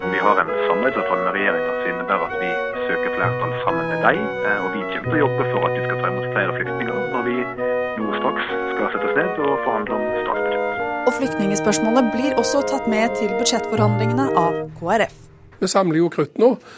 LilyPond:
<<
  \new Staff \with { instrumentName = "trumpet" } { \time 4/4 \tempo 4 = 131 fis''4 e''2 dis''4~ | dis''8 e''8 fis''4 dis''2 | gis''4 fis''4. e''8 dis''4~ | dis''2~ dis''8 fis''4. |
e''8 dis''4 cis''4 fis''4 f''8 | dis''8 d''4 dis''4 f''4.~ | f''8 g''2. f''8~ | f''2. dis''4 | }
  \new Staff \with { instrumentName = "horn" } { \time 4/4 ais'4 b'4 cis''4 b'4~ | b'4 cis''4 b'2~ | b'2 ais'4 fis'4~ | fis'1~ |
fis'4. f'4 fis'4 b'8~ | b'8 ais'8 gis'8 fis'4 b'4 ais'8~ | ais'2~ ais'8 c''4. | ais'8 c''8 ais'8 gis'4 g'4. | }
  \new Staff \with { instrumentName = "trombone" } { \time 4/4 cis'4 gis'4 fis'2~ | fis'1 | e'8 dis'8 cis'8 b8 cis'4 b4~ | b2~ b8 cis'8 b8 cis'8~ |
cis'8 b4 gis4 cis'4 gis'8 | fis'8 f'4 dis'2 d'8~ | d'8 dis'2.~ dis'8~ | dis'2 d'4 ais4 | }
  \new Staff \with { instrumentName = "tuba" } { \time 4/4 fis4 gis4 ais4 b4~ | b4 ais4 b4 b,4 | e4 fis2 b,4~ | b,2~ b,8 ais4.~ |
ais8 b2 ais4 gis8~ | gis8 ais4 b8 ais8 gis4 ais8~ | ais8 dis4 dis'8 d'8 c'8 ais8 gis8 | g8 gis8 ais4 ais,4 dis4 | }
>>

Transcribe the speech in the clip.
Vi har en samarbeidsavtale med regjeringa som innebærer at vi søker flertall sammen med dem. Eh, og vi kommer til å jobbe for at vi skal ta imot flere flyktninger når vi nå straks skal settes ned og forhandle om statsbudsjett. Og flyktningspørsmålet blir også tatt med til budsjettforhandlingene av KrF. Vi samler jo krutt nå